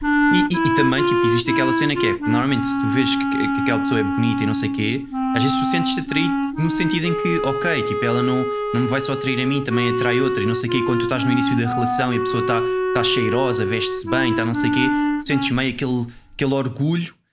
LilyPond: \new Staff \with { instrumentName = "clarinet" } { \time 4/4 \tempo 4 = 124 d'4 e'4 f'4 e'4 | f'8 d'8 cis'2.~ | cis'2~ cis'8 c'4.~ | c'8 cis'4 dis'4 gis'4.~ |
gis'1 | fis'2 f'4 cis'4 | b4 fis'2.~ | fis'4 e'4 d'4. cis'8 | }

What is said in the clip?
E, e- e também, tipo, existe aquela cena que é, normalmente, se tu vês que, que aquela pessoa é bonita e não sei o quê, às vezes tu sentes-te atraído no sentido em que, ok, tipo, ela não, não me vai só atrair a mim, também atrai outra e não sei o quê. E quando tu estás no início da relação e a pessoa está tá cheirosa, veste-se bem, está não sei o quê, tu sentes meio aquele, aquele orgulho